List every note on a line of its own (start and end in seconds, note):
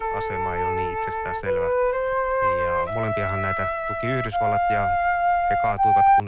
0.00 1.43 A4
1.44 1.92 B4
1.92 2.85 C5
2.85 4.29 E5
4.31 5.75 F5
5.76 6.20 G5